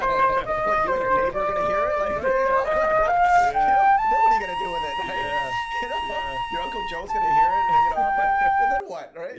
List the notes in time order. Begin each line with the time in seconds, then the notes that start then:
0.00 C5
0.45 D#5
0.87 C5
1.33 D5
2.22 C5
2.64 D#5
3.07 F5
3.53 G5
3.97 A5
4.39 A#5
7.07 A5
7.49 A#5
7.95 G5